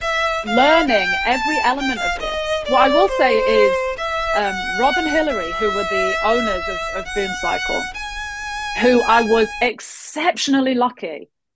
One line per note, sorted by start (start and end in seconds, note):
0.01 0.45 E5
0.46 0.87 F5
0.87 1.30 G5
1.30 1.74 A5
1.79 1.96 G5
1.96 2.18 F5
2.20 2.64 D#5
2.65 3.08 D5
3.08 3.96 C5
3.97 4.41 E5
4.41 5.28 F#5
5.28 7.05 E5
7.05 7.93 F#5
7.94 9.68 G#5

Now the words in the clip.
learning every element of this. What I will say is, um, Rob and Hillary, who were the owners of, of Boom Cycle, who I was exceptionally lucky